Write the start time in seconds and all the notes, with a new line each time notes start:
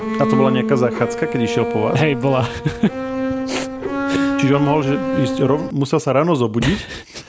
0.00 A3
0.98 A#3
2.87 C4
3.85 C#4
4.79 C4